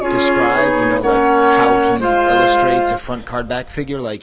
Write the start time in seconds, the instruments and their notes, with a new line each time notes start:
0.00 bassoon C#4, clarinet F4, oboe G#4, flute C#5
0.52 bassoon B3, clarinet D#4
1.00 bassoon A#3, clarinet C#4, oboe C#5, flute F#5
1.97 bassoon G#3, clarinet F4, oboe C5, flute F5